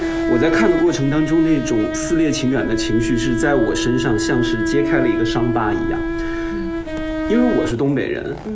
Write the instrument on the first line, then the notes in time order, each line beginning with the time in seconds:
viola
0.00 E4
0.86 D#4
2.56 E4
6.85 D#4